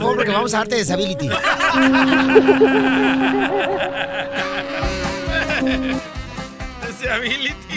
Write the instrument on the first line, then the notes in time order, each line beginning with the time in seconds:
tuba
0.00 G#3
0.87 C#4
1.72 C4
3.44 C#4
5.59 C4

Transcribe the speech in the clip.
favor, porque vamos a darte disability. Disability.